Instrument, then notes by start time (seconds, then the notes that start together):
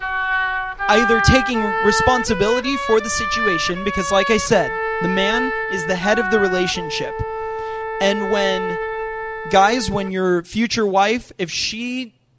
oboe
0.00 F#4
0.78 G4
1.52 A4
2.27 B4
2.62 C#5
2.98 D5
3.74 C#5
4.50 A4
6.00 F#4
6.74 A4